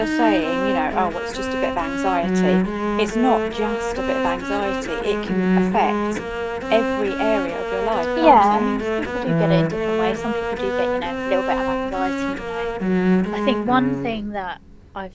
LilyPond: \new Staff \with { instrumentName = "cello" } { \time 4/4 \tempo 4 = 136 dis'4 c'4 gis8 ais8 c'4 | cis'4 fis4 gis4 a4 | ais4 c'4 cis'8 c'8 ais8 gis8 | fis4 gis4 ais4 c'4 |
cis'4 ais4 b4 gis4 | a8 b8 e4 a4 ais4 | b4 c'2 cis'4 | ais4 fis4 gis4 cis4 | }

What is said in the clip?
are saying, you know, oh, well, it's just a bit of anxiety, it's not just a bit of anxiety. It can affect every area of your life, can't yeah, it? I mean, people do get it in different ways. Some people do get, you know, a little bit of anxiety, you know. I think one thing that I've